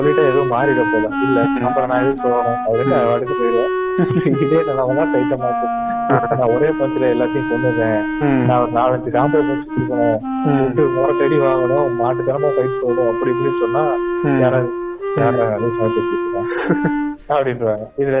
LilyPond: \new Staff \with { instrumentName = "clarinet" } { \time 4/4 \tempo 4 = 112 fis'4 dis'4 cis'4 b8 cis'8 | b4 gis'4 fis'2 | gis'4 d'4 ais2 | dis'1~ |
dis'4 d'4 dis'8 d'8 c'4 | f'2. g'4 | f'1 | g'4 f'2 d'4 | }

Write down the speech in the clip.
சொல்லிட்டா எதுவும் மாறிட போதா? இல்ல. அப்புறம் நான் எதுக்கு சொல்லணும்? அப்படின்னு அவன் அடுத்து போயிடுவான் இதே நிலைமை தான் டைட்டமாக்கும் இப்ப நான் ஒரே பஞ்சில எல்லாத்தையும் கொண்டுறேன் நான் ஒரு நாலஞ்சு காம்பை பஞ்சு கொடுக்கணும் முரட்டடி வாங்கணும். மாட்டுத்தனமா ஃபைட் பண்ணணும். அப்படி இப்படி சொன்னா. யாராவது பேசிட்டு இருக்கான் அப்படின்றாங்க. இதுல